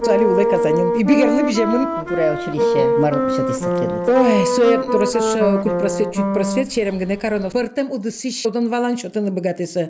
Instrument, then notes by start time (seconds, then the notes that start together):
bassoon
0.00 A#3
1.03 D4
1.53 E4
2.05 F4
2.55 A#3
3.09 C4
3.59 F3
4.12 B3
4.62 C4
4.85 B3
5.12 A3
5.38 G3
5.63 F3
6.14 G3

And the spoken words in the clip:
Суали улы Казанин. И бигерлы бежемын. культура училище. Мар шатистат лед Ой, соя торосеш культ просвет, чуть просвет, черем гне кароно. Пыртем удысыш, одан валан шотын богатыса.